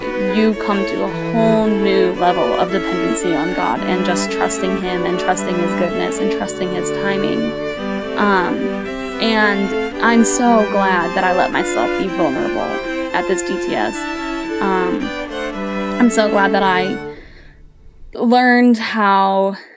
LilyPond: <<
  \new Staff \with { instrumentName = "violin" } { \time 4/4 \tempo 4 = 112 b'4 cis''4 b'4 a'4 | d''4 e''4 fis''4 e''4~ | e''4 d''4 e''4. d''8~ | d''1~ |
d''8 e''4 f''4 g''4.~ | g''8 a''4 f''4 g''4.~ | g''8 a''2.~ a''8 | g''8 fis''8 e''2 fis''4 | }
  \new Staff \with { instrumentName = "violin" } { \time 4/4 fis'8 gis'8 a'4. gis'8 e'4 | b'4 a'2 b'4 | a'8 g'8 fis'4 b'4 a'4 | fis'2~ fis'8 g'4.~ |
g'4. a'4 g'4 b'8~ | b'8 c''4 b'4 c''4.~ | c''2 e''4 a'4 | d''8 c''8 b'4 a'2 | }
  \new Staff \with { instrumentName = "viola" } { \time 4/4 dis'4 e'2 cis'4 | fis'4 e'4 d'8 cis'8 d'4 | cis'4 d'2 cis'4 | a2~ a8 b8 c'8 d'8 |
b8 c'2 d'4 g'8~ | g'4. f'4 e'8 f'8 g'8 | e'8 f'4. e'2 | d'2 cis'4 a4 | }
  \new Staff \with { instrumentName = "cello" } { \time 4/4 b4 a4 e4 a4 | b4 cis'4 d'4 g4 | a4 b8 a8 g4 a4 | d2~ d8 g8 a8 b8 |
g8 c'8 b8 a4 b4 g8~ | g8 c'4 d'4 c'8 d'8 e'8 | c'8 f'4 e'8 d'8 cis'8 d'8 c'8 | b8 a8 g4 a4 d4 | }
>>